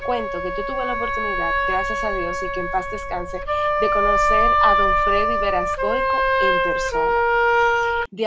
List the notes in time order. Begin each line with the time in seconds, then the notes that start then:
0.00 C#5
3.46 D5
5.77 C5
6.91 A#4